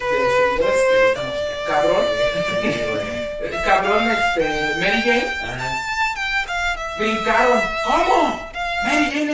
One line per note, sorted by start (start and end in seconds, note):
0.00 0.59 B4
0.61 1.15 C5
1.15 3.50 D5
3.51 3.80 E5
3.83 4.39 F5
4.39 5.57 G5
5.58 6.15 A5
6.15 6.45 G5
6.47 6.76 F5
6.76 8.53 E5
8.53 9.12 F5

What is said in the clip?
de seguidores Le gusta Mojica. Cabrón. Sí, eh, cabrón, este, Mary Jane. Ajá. brincaron. ¿Cómo? Mary Jane